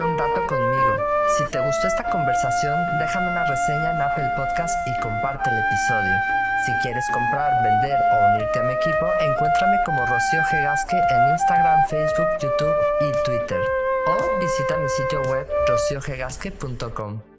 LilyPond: \new Staff \with { instrumentName = "flute" } { \time 4/4 \tempo 4 = 120 ais'4 c''4 d''4 e''4 | f''1~ | f''2~ f''8. g''4~ g''16~ | g''4.~ g''16 gis''4 fis''4 f''16~ |
f''8. dis''2 f''4 g''16~ | g''4.~ g''16 f''4 g''4 dis''16~ | dis''8. d''2~ d''16 c''4~ | c''2. d''4 | }